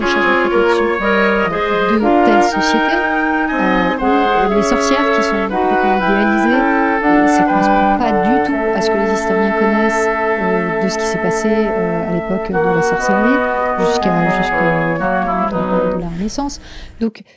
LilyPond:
<<
  \new Staff \with { instrumentName = "flute" } { \time 4/4 \tempo 4 = 120 cis''2 dis''2 | f''4 g''2 gis''4 | fis''4 e''2 fis''4 | g''2 fis''4 g''4 |
fis''4 e''2.~ | e''1~ | e''4 fis''4 dis''2~ | dis''4 cis''2 b'4 | }
  \new Staff \with { instrumentName = "oboe" } { \time 4/4 gis'4 ais'8 cis''4. c''4 | ais'2. dis''4 | c''4 cis''2 b'4~ | b'4 a'2 b'4 |
a'1~ | a'1~ | a'4 fis'2. | gis'2 fis'8 e'8 dis'4 | }
  \new Staff \with { instrumentName = "clarinet" } { \time 4/4 f'2 ais'4 gis'4 | f'4 dis'2. | gis'2 a'4 fis'4 | e'2 d'2~ |
d'4 cis'2.~ | cis'1~ | cis'2 b2~ | b2 ais4 fis4 | }
  \new Staff \with { instrumentName = "bassoon" } { \time 4/4 cis'8 c'8 ais4 g4 gis4 | d'4 dis'2 c'4 | gis4 cis'2 dis'4 | e'4 cis'4 d'4 g4 |
d4 a2.~ | a1~ | a4 ais4 b4. ais8 | gis8 fis8 e4 fis4 b,4 | }
>>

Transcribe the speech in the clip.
recherches de fait là-dessus, euh, de telles sociétés, euh, où les sorcières qui sont complètement idéalisées, et ça correspond pas du tout à ce que les historiens connaissent euh, de ce qui s'est passé euh, à l'époque de la sorcellerie jusqu'à jusque dans la période de la Renaissance. Donc